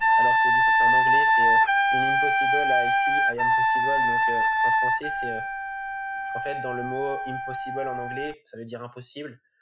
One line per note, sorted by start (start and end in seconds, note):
0.00 1.67 A5
1.67 3.33 G5
3.37 5.01 A5
5.01 8.34 G5